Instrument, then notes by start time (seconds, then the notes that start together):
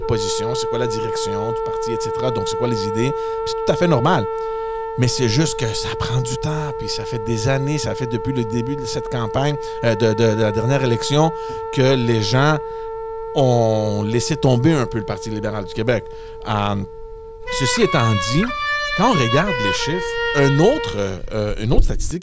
oboe
0.00 A4
17.46 B4
17.80 C#5
18.48 D5
19.11 C#5
19.46 B4
19.78 A#4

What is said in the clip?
positions, c'est quoi la direction du parti, etc. Donc, c'est quoi les idées. C'est tout à fait normal. Mais c'est juste que ça prend du temps, puis ça fait des années, ça fait depuis le début de cette campagne, euh, de, de, la dernière élection, que les gens ont laissé tomber un peu le Parti libéral du Québec. Euh, ceci étant dit, quand on regarde les chiffres, autre, euh, une autre statistique